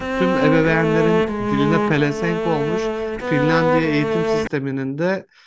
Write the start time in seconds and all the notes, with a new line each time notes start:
0.00 C4
0.66 A3
1.28 G#3
1.91 A3
3.20 B3
3.82 A3